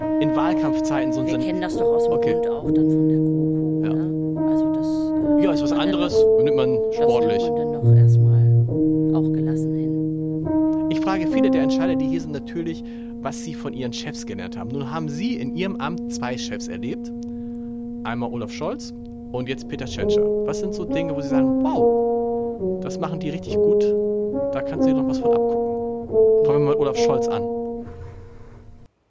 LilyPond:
\new Staff \with { instrumentName = "tuba" } { \time 4/4 \tempo 4 = 69 dis'2 ais4 dis4~ | dis4 dis'4 d'4 a4 | ais4 ais,4 dis2 | dis'4 c'4 ais2~ |
ais1~ | ais2. gis4 | cis'8 c'8 ais4 fis4 gis4 | cis'8 c'8 ais4 a4 ais4 | }